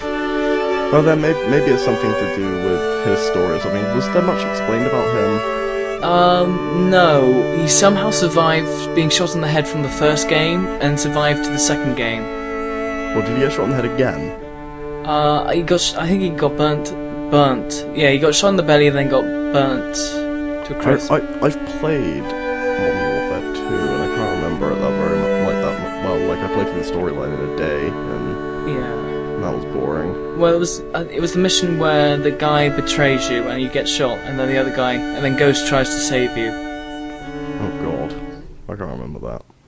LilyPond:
<<
  \new Staff \with { instrumentName = "violin" } { \time 4/4 \tempo 4 = 50 d''4 g''4 fis''4 e''4~ | e''4 d''2. | e''4 fis''4 e''2 | fis''1~ |
fis''2~ fis''8 g''4 fis''8~ | fis''8 e''4. d''2~ | d''2. e''4 | fis''1 | }
  \new Staff \with { instrumentName = "violin" } { \time 4/4 a'4 b'8 cis''8 d''2 | cis''4 a'2.~ | a'1~ | a'1~ |
a'2~ a'8 b'4 fis'8~ | fis'8 b'4 a'4 fis'4.~ | fis'2 a'2~ | a'1 | }
  \new Staff \with { instrumentName = "viola" } { \time 4/4 fis'4 g'4 a'4 b'4 | a'8 g'8 fis'2. | cis'4 d'4 cis'2 | d'1~ |
d'1~ | d'4. cis'4 a4.~ | a2 fis'4 e'4 | d'2. cis'4 | }
  \new Staff \with { instrumentName = "cello" } { \time 4/4 d'8 cis'8 b4 a4 g4 | a4 d2. | a4 d'4 a2 | d2.~ d8 d'8~ |
d'4. cis'4 b4 a8~ | a8 g4 a4 d4.~ | d2 d'4 cis'4 | d'2. d4 | }
>>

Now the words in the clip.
well, then maybe, maybe it's something to do with his story or something. Was there much explained about him? Um, no. He somehow survived being shot in the head from the first game and survived to the second game. Or did he get shot in the head again? Uh, he got. I think he got burnt. Burnt. Yeah, he got shot in the belly and then got burnt to a I, crisp. I I've played Modern Warfare 2 and I can't remember it that very mu- like that well. Like I played through the storyline in a day and Yeah. that was boring. Well, it was. Uh, it was the mission where the guy betrays you and you get shot, and then the other guy, and then Ghost tries to save you. Oh god, I can't remember that.